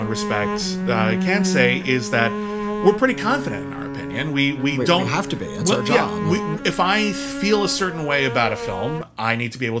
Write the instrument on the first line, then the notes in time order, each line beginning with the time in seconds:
cello
0.00 G#3
0.60 F#3
1.82 G#3
3.00 C#3
5.41 G#3
6.58 C#4
7.82 A#3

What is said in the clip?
and respect, uh, can say is that we're pretty confident in our opinion. We we, we don't have to be. That's Well, our yeah, job. we, if I feel a certain way about a film, I need to be able